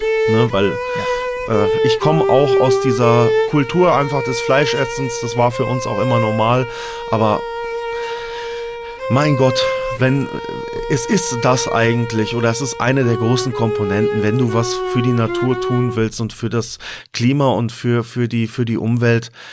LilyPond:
\new Staff \with { instrumentName = "violin" } { \time 4/4 \tempo 4 = 120 a'4 b'2 a'4 | g'2 a'4 ais'4~ | ais'2. c''4~ | c''4 ais'2.~ |
ais'2 c''2 | ais'1~ | ais'2 fis'4 gis'4~ | gis'4 fis'4. f'8 fis'4 | }